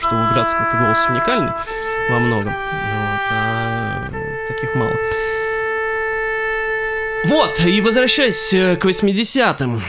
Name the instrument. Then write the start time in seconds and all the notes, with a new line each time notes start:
oboe
0.01 E4
1.66 A4
2.45 G4
4.12 A4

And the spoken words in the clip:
что у Градского-то голос уникальный во многом, вот, а таких мало. Вот, и возвращаясь э, к 80-м.